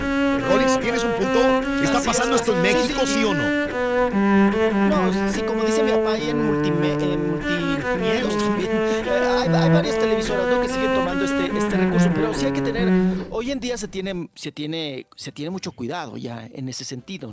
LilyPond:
\new Staff \with { instrumentName = "cello" } { \time 4/4 \tempo 4 = 146 cis'4 c'4 ais4 c'4 | cis'4 ais4 b4 cis'4 | d'4 b4 g4 a8 g8 | fis8 g8 a2 d4~ |
d2 d'8 cis'8 b8 a8 | gis4 a4 b4 e4 | a4 b4 c'4 cis'4 | gis8 fis8 f8 dis8 cis4 fis4 | }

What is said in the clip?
de- deberían Rolis, de ¿tienes un punto? ¿Está Así es, pasando esto en sí, México, sí, o no? No, sí, como dice mi papá ahí en, multime, en multimiedos Miedos. también, eh, hay, hay varias televisoras ¿no? que siguen tomando este, este recurso, pero sí hay que tener, hoy en día se tiene, se tiene, se tiene mucho cuidado ya en ese sentido,